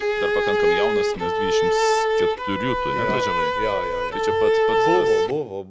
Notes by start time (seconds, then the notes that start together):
0.00 G#4
1.19 A4
2.37 B4
4.11 A4